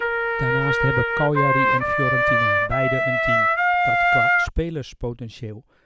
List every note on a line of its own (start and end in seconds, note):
0.00 1.32 A#4
1.34 1.79 C5
1.80 2.69 D5
2.70 3.56 E5
3.56 4.46 F5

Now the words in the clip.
Daarnaast hebben Cagliari en Fiorentina beide een team dat qua spelerspotentieel